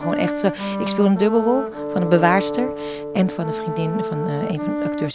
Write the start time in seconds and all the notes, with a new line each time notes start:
0.00 D4
0.57 G3
1.14 A3
1.71 D3
3.40 A3
4.55 D4